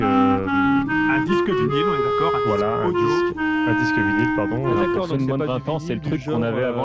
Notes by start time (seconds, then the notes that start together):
0.00 C4
0.44 C#4
0.85 D#4
1.26 F4
1.47 F#4
1.67 G#4
2.91 F4
3.34 D#4
4.60 F4